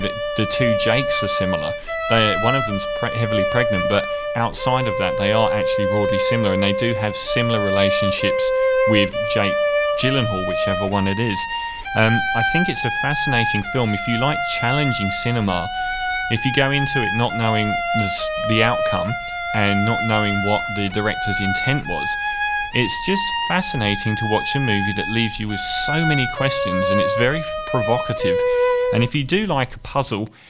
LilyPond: \new Staff \with { instrumentName = "violin" } { \time 4/4 \tempo 4 = 66 d''2 e''4 d''4~ | d''4 c''2. | d''4 c''4 d''4 dis''4 | ais''4 g''4 gis''4 f''4~ |
f''4 fis''4 gis''4 f''4 | dis''4 f''2 fis''4 | gis''4 ais''4 gis''2 | fis''4 cis''4 dis''4 b'4 | }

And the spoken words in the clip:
that the two Jakes are similar. They one of them's pre- heavily pregnant, but outside of that, they are actually broadly similar, and they do have similar relationships with Jake Gyllenhaal, whichever one it is. Um, I think it's a fascinating film. If you like challenging cinema, if you go into it not knowing the, the outcome and not knowing what the director's intent was, it's just fascinating to watch a movie that leaves you with so many questions and it's very provocative. And if you do like a puzzle,